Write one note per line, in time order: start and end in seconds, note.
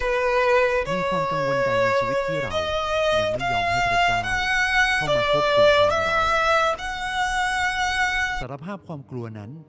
0.00 0.85 B4
0.85 2.50 C#5
2.50 3.34 D#5
3.39 4.23 F5
4.23 5.07 F#5
5.07 5.90 D5
5.90 6.74 E5
6.78 8.43 F#5